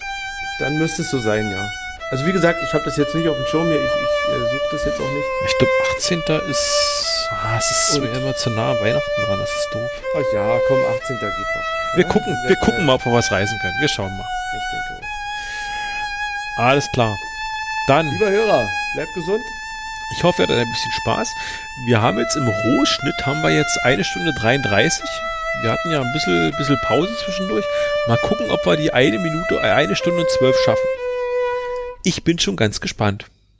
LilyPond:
\new Staff \with { instrumentName = "violin" } { \time 4/4 \tempo 4 = 60 g''4 fis''4 e''4 d''4~ | d''4 c''4 d''4 e''4 | d''2 c''4 e''4 | fis''4 g''4 fis''4 gis''4~ |
gis''4 a''4 gis''4 a''4~ | a''2 e''4 f''4 | g''4 e''4 f''8 e''8 d''4~ | d''4 e''4 c''4 b'4 | }